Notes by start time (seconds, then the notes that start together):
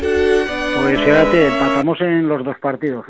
0.00 D4 F#4 A4 F#5
0.45 B3 D4 D5
0.94 G#3 B4 E5
1.37 A#3 C#4 C#5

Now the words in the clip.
Pues fíjate, empatamos en los dos partidos.